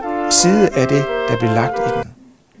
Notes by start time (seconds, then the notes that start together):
0.00 D4 F4 A4 F5
0.36 B4
0.69 C4 G4 C5 E5
1.06 A#3
1.37 A3 F4 F5
1.70 A#3 G4 B4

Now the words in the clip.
side af det, der blev lagt i den.